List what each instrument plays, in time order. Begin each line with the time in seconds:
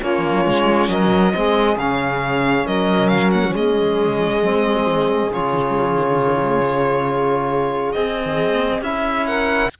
0.00 cello A#3, trombone C#4, saxophone F4, violin C#5
0.45 cello G#3
0.88 cello F#3, saxophone A#4, violin D#5
1.32 cello G#3, trombone C4, saxophone G#4
1.76 cello C#3, trombone C#4, violin F5
2.65 cello F#3, saxophone A#4, violin D#5
3.08 violin F5
3.31 violin F#5
3.52 cello G#3, saxophone G#4, violin D#5
4.43 trombone C4
5.30 cello C#3, trombone F4, violin C#5
7.92 cello C4, trombone G#4, violin D#5
8.81 cello C#4, trombone E4, violin E5
9.26 saxophone A#4, violin F#5